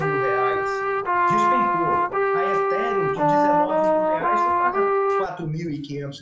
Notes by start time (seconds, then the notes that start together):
0.00 G4
1.05 F4
2.12 G4
3.17 D4
3.68 D#4
4.22 F4
4.73 G4